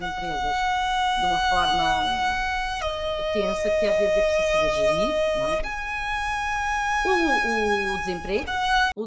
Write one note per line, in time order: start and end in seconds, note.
0.00 2.81 F#5
2.81 5.62 D#5
5.63 8.44 G#5
8.46 8.92 F#5